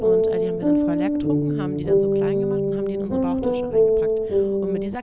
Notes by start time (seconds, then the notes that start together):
0.00 A3
0.61 D4
1.23 D3
1.86 G3
3.10 C4
3.42 B3
3.71 A3
4.30 G3